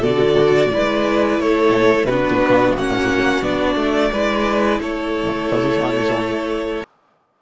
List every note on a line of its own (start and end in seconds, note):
0.00 0.71 D3
0.00 0.72 F#4
0.00 0.68 A4
0.00 1.39 D5
0.72 1.39 G#3
0.72 2.08 E4
0.72 1.41 B4
1.39 2.07 A3
1.39 2.08 A4
1.39 2.05 C#5
2.05 2.77 B3
2.05 2.77 D4
2.05 4.12 F#4
2.05 2.73 B4
2.77 3.42 A#3
2.77 3.43 C#4
2.77 3.43 F#5
3.42 3.75 B3
3.42 4.11 D4
3.42 4.80 D5
3.75 4.09 A3
4.12 4.79 G#3
4.12 6.84 E4
4.12 4.80 B4
4.79 6.84 A3
4.79 6.84 A4
4.79 6.84 C#5